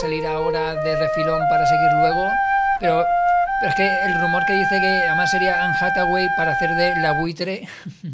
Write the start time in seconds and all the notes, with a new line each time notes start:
0.00 A#4
0.72 D#5
1.40 F5
2.09 G5
2.81 F5
3.46 G5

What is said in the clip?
salir ahora de refilón para seguir luego, pero, pero es que el rumor que dice que además sería Anne Hathaway para hacer de la buitre,